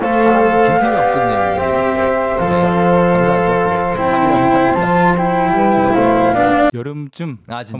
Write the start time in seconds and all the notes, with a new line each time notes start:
0.00 A3 A4 C5 F5
0.78 B3 G4 D5
1.56 C4 C5 E5
2.38 F3 A4 F5
3.96 C4 E4 G5
4.74 F3 F4 A5
5.17 E4 G5
5.50 G3 B4
5.93 A3 C5 F5
6.32 B3 D4 D5